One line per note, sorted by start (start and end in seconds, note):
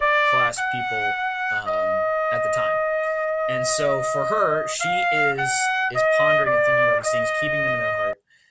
0.00 0.54 D5
0.56 1.65 F#5
1.65 4.79 D#5
4.79 5.34 F5
5.37 5.92 F#5
5.94 6.45 D#5
6.45 7.00 D5
7.03 8.13 D#5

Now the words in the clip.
class people um, at the time. And so for her, she is is pondering and thinking about these things, keeping them in their heart.